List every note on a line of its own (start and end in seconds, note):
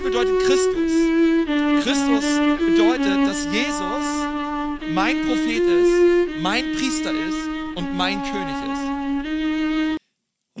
0.00 0.74 F#4
0.75 1.46 E4
1.46 1.83 D4
1.86 2.20 C#4
2.20 2.57 D4
2.59 2.95 E4
2.95 3.30 C#4
3.30 4.78 D4
4.81 5.54 D#4
5.54 6.27 F4
6.27 7.74 D#4
7.78 9.24 C#4
9.24 9.97 D#4